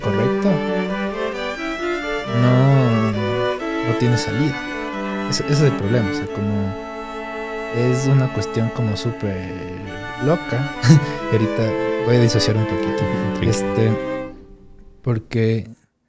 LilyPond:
<<
  \new Staff \with { instrumentName = "violin" } { \time 4/4 \tempo 4 = 134 d''2. g''4 | f''4 e''2 d''4 | e''4 fis''2 e''4~ | e''4 fis''4 e''2~ |
e''1~ | e''2 fis''2~ | fis''4 e''8 d''8 c''4 d''4 | c''2 b'4 c''4 | }
  \new Staff \with { instrumentName = "violin" } { \time 4/4 b'4 a'4 b'8 c''8 d''8 e''8~ | e''8 d''4. cis''4 b'4 | a'2 b'2 | a'1~ |
a'1~ | a'1 | b'2 a'4. gis'8 | a'2 g'2 | }
  \new Staff \with { instrumentName = "viola" } { \time 4/4 g'4 d'4 g'4. e'8 | f'8 a'8 ais'4 a'8 g'8 fis'4 | e'4 d'2. | cis'4 d'4 cis'2~ |
cis'1~ | cis'2 d'2~ | d'4 e'2 d'4 | e'4 d'2 dis'4 | }
  \new Staff \with { instrumentName = "cello" } { \time 4/4 g4. fis8 g8 a8 b8 cis'8 | d'4 g4 a4 b4 | cis'4 d'8 cis'8 b8 a8 g4 | a8 g8 fis8 d8 a2~ |
a1~ | a2 d'4~ d'16 cis'8. | b8 a8 gis4 a4 b4 | a8 g8 fis4 g4 c4 | }
>>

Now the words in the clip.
correcto no, no tiene salida. Ese, es el problema, o sea, como es una cuestión como súper loca. y ahorita voy a disociar un poquito. este, porque